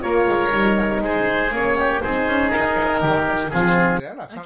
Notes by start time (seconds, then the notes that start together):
0.00 A#3 F4 A#4 C#5
0.27 G#3
0.50 G3 D#4
1.01 G#3 G#4 C5
1.51 A#3 C#4 C#5
1.78 G4
2.01 C4 D#4 G#4 C5
2.27 C#4
2.51 D#4 A#4
3.00 D#3 G4
3.50 F3 C4 F4 G#4